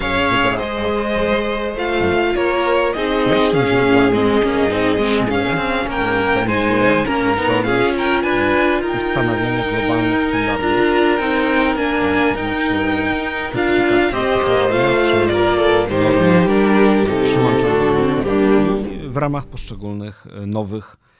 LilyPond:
<<
  \new Staff \with { instrumentName = "violin" } { \time 4/4 \tempo 4 = 102 f''4 dis''2 f''4 | cis''4 dis''4 f''4 dis''4~ | dis''4 f''4 g''4 gis''4 | ais''4 f''8 g''8 gis''4 g''4~ |
g''4. gis''8 ais''4 g''4 | gis''4 g''2 f''4 | dis''4 f''4 d''4 c''4 | ais'4 a'2 g'4 | }
  \new Staff \with { instrumentName = "violin" } { \time 4/4 cis''4 c''2. | ais'4 gis'2.~ | gis'2 ais'4 c''4 | ais'4 gis'8 ais'8 b'4 ais'4~ |
ais'1~ | ais'1 | c''2 ais'8 a'8 g'4~ | g'2 fis'4 d'4 | }
  \new Staff \with { instrumentName = "viola" } { \time 4/4 gis'2. f'4~ | f'4 dis'4 cis'4 c'8 cis'8 | dis'8 c'8 cis'2 dis'4 | cis'8 dis'8 f'2. |
dis'2 f'4 dis'4 | d'4 dis'2 f'4 | g'4 f'2 dis'4 | d'4 dis'4 d'8 c'8 ais4 | }
  \new Staff \with { instrumentName = "cello" } { \time 4/4 cis'4 gis2 a4 | ais4 c'4 cis'4 gis8 ais8 | c'8 gis8 cis'8 c'8 ais4 gis4 | ais8 b8 cis'4 d'4 dis'4~ |
dis'2 d'4 c'4 | ais4 dis'2 d'4 | c'8 ais8 a4 ais4 dis8 f8 | g4 c4 d4 g4 | }
>>